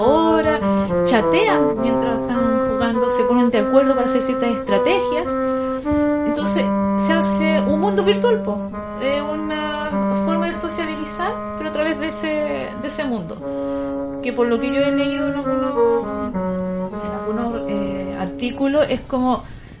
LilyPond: \new Staff \with { instrumentName = "bassoon" } { \time 4/4 \tempo 4 = 103 a4 g8 f8 e8 d8 c4 | c'4 b4 c'2 | b4 c'4 d'4 g4~ | g2. gis4~ |
gis4 g4 gis2~ | gis2. cis4~ | cis4 cis'4. c'8 ais8 gis8 | fis4 gis4 cis2 | }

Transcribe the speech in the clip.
hora, chatean mientras están jugando, se ponen de acuerdo para hacer ciertas estrategias. Entonces se hace un mundo virtual, po. Eh, una forma de sociabilizar, pero a través de ese, de ese mundo. Que por lo que yo he leído en algunos, en algunos eh, artículos es como,